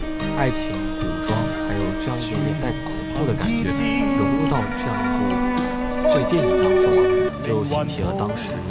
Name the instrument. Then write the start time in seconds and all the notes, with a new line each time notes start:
viola
0.02 D#4
3.64 C#4
4.55 B3
6.38 F#4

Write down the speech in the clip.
爱情、古装，还有这样一点点带恐怖的感觉融入到这样一部这个电影当中啊。就兴起了当时